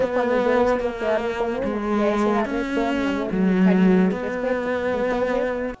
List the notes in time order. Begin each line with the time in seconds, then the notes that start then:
0.00 B3
0.80 A#3
1.64 G#3
2.45 C#4
3.31 F#3
4.11 B3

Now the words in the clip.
es cuando yo decido quedarme con uno y a ese darle todo mi amor y mi cariño y mi respeto. Entonces,